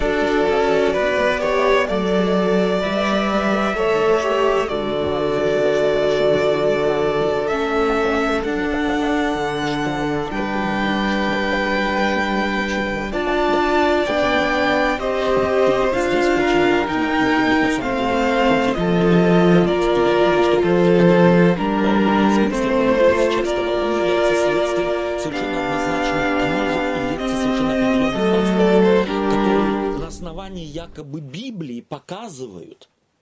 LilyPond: <<
  \new Staff \with { instrumentName = "violin" } { \time 4/4 \tempo 4 = 64 d''2. e''4~ | e''4 d''2. | e''4 fis''2 g''4~ | g''2 a''4 g''4 |
dis''4 f''4 g''4 f''4 | dis''4 d''4 c''4 ais'4 | c''4 d''2 f''4~ | f''4 dis''4. d''16 c''16 ais'4 | }
  \new Staff \with { instrumentName = "violin" } { \time 4/4 a'4 b'8 cis''8 d''2 | cis''4 a'2.~ | a'2. b'4~ | b'2 d''2 |
c''4. ais'4. c''4 | a'4 ais'4 a'4 ais'4 | c''4 ais'2 g'4~ | g'2 a'4 g'4 | }
  \new Staff \with { instrumentName = "viola" } { \time 4/4 fis'4. g'8 a'4 b'4 | a'8 g'8 fis'2. | cis'4 d'2.~ | d'2 f'4 d'4 |
g'4 f'4 dis'4 c'4 | f'2. d'4 | c'8 f'2~ f'8 d'4~ | d'4 c'4 a4 d'4 | }
  \new Staff \with { instrumentName = "cello" } { \time 4/4 d'8 cis'8 b4 fis4 g4 | a4 d2. | a4 d'4 d4 g4~ | g2 d'4 b4 |
c'4 d'4 dis'4 a4 | f4 ais4 f4 g4 | a4 ais2 b4~ | b4 c'4 fis4 g4 | }
>>